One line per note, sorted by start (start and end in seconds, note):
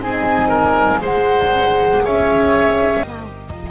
0.00 1.00 C4
0.00 0.99 D#4
0.00 0.48 G#4
0.00 1.03 G#5
0.48 0.99 A#4
0.99 2.02 G#3
0.99 3.02 G#4
0.99 2.03 C5
0.99 2.05 F#5
2.04 3.03 C#4
2.04 3.03 C#5
2.04 3.03 E5